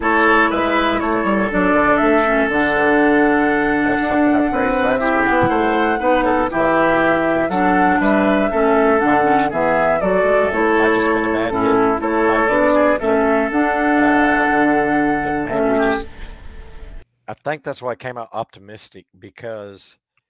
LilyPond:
<<
  \new Staff \with { instrumentName = "flute" } { \time 4/4 \tempo 4 = 120 cis''4 e''4 cis''4 d''4 | e''4 fis''2.~ | fis''2 e''8 fis''4.~ | fis''4 e''2 fis''4 |
e''2 fis''4 e''4 | d''4 cis''2 a'4 | cis''4 d''4 e''4 fis''4~ | fis''2. e''4 | }
  \new Staff \with { instrumentName = "oboe" } { \time 4/4 a'4 b'4 a'2~ | a'1~ | a'4 b'4 g'4 c''4 | b'8 a'8 g'2 a'4 |
b'4 a'2 gis'4 | a'2. e'4 | a'4. gis'8 a'2~ | a'2.~ a'8 g'8 | }
  \new Staff \with { instrumentName = "clarinet" } { \time 4/4 e'2. d'4~ | d'8 cis'8 d'2.~ | d'2 e'2 | dis'4 e'2 d'4~ |
d'4 cis'4 d'8 cis'8 b4 | fis'4 e'2 cis'4 | e'4 d'4 cis'4 d'4~ | d'2. cis'4 | }
  \new Staff \with { instrumentName = "bassoon" } { \time 4/4 a4 gis4 a8 g8 fis8 d8 | a4 d2. | d'4 c'4. b8 a4 | b4 e2 fis4 |
g4 a4 d4 e4 | fis8 gis8 a2 a,4 | a4 b4 a4 d'4~ | d'4 d2 a4 | }
>>